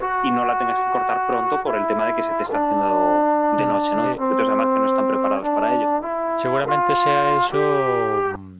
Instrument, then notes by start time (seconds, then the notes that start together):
trombone
0.00 F#4
1.66 E4
2.50 D4
4.17 C4
5.42 D4
6.02 E4
6.67 F4
7.51 G4